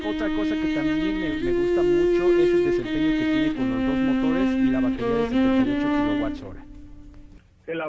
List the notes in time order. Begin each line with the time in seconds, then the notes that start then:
0.00 D#4
1.41 F4
2.84 D#4
3.55 C4
5.00 A#3
5.31 C4
5.65 D4